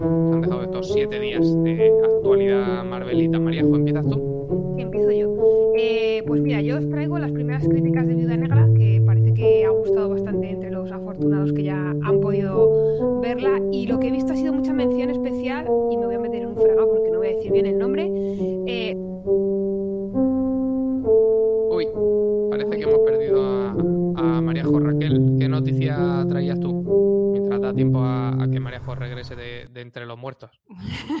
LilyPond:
\new Staff \with { instrumentName = "tuba" } { \time 4/4 \tempo 4 = 67 e8 fis8 gis8 e8 a8 g8 fis8 e8 | d8 cis8 fis8 gis8 a4 d4~ | d8 e4 a,4 a8 g8 fis8~ | fis8 d4 g8 a8 b8 g8 c'8~ |
c'8 b4 ais4 a4 g8~ | g8 fis4 g4 c'4 a8~ | a8 gis4 a8 g8 f8 e8 d8 | c4 f4 g4 c4 | }